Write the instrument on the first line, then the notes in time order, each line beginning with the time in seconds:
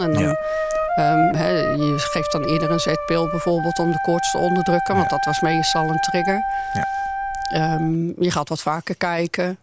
flute
0.00 D#5
0.88 F5
1.32 D#5
1.77 D5
3.51 G5